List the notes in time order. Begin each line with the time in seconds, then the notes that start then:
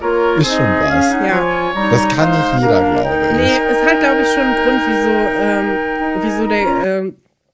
0.00 A#3 F4 A#4 C#5
0.42 C4 D#4 G#4 D#5
0.86 C#4 F5
1.08 D#4 F#5
1.29 F3 F4 C#5 G#5
1.74 G3 D#4 A#5
2.15 G#3 C5 F5
2.60 A#3 D4 A#4
3.03 D#3 D#4 G5
5.99 D#4
6.21 G#5
6.45 A#5
6.61 C#4 F4